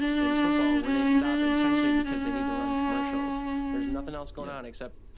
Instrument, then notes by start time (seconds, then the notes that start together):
viola
0.00 D4
0.84 C#4
1.23 D4
2.04 C#4